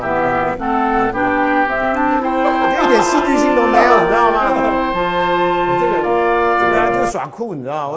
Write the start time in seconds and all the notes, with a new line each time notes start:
0.00 E3 B3 G4 E5
0.57 A3 C4 A4 F#5
1.12 B3 D4 G4 G5
1.66 C4 E5
1.93 D4 A5
2.20 E4 C5 G5
2.74 F4 A5
3.03 E4
3.30 D4 D5
3.58 C4
3.86 A#3 G5
4.39 C4 E4 C5
4.93 F3 F4 A5
6.02 A#3 D5 F5
6.57 A#2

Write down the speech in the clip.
我们去看电影。”然后人说：“好，就这样。”我就一点戏剧性都没有，你知道吗？我这个这个啊，就耍酷，你知道吗？